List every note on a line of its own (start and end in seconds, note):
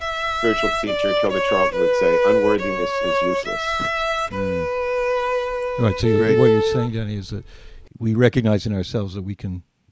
0.00 0.86 E5
0.86 1.29 D5
1.29 1.72 C#5
1.72 2.58 B4
2.58 3.44 C#5
3.44 4.30 E5
4.30 6.02 B4
6.02 6.87 A4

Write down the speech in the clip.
spiritual teacher Hilda Charlton would say, unworthiness is useless. Mm. All right. So you, what you're saying, Danny, is that we recognize in ourselves that we can